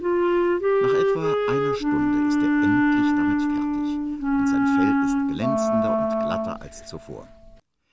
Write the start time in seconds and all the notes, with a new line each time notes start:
0.00 F4
0.59 G4
1.18 G#4
1.79 D4
4.18 C#4
5.37 A3